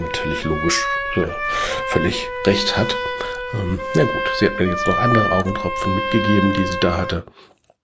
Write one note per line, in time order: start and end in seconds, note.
0.00 0.41 B4
0.41 1.26 C#5
1.28 1.68 D5
1.68 2.10 C5
2.10 3.77 B4
3.77 4.61 C5
4.64 5.44 D5
5.44 7.13 C5